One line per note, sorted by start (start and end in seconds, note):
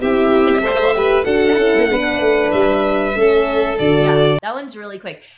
0.00 0.62 C4
0.00 0.60 E4
0.00 0.62 G4
0.00 1.24 E5
0.60 1.25 A3
0.60 0.91 A4
0.60 0.94 C5
0.94 1.24 G4
0.94 1.25 B4
1.24 1.57 D4
1.24 1.55 F#4
1.24 1.88 A4
1.24 2.50 F#5
1.57 1.88 C#4
1.57 1.89 E4
1.89 2.21 B3
1.89 3.14 D4
1.89 3.18 B4
2.21 2.52 A3
2.51 3.15 G3
2.51 3.77 E5
3.14 3.78 A3
3.14 3.77 C#4
3.14 4.39 A4
3.78 4.39 D3
3.78 4.39 F#4
3.78 4.39 D5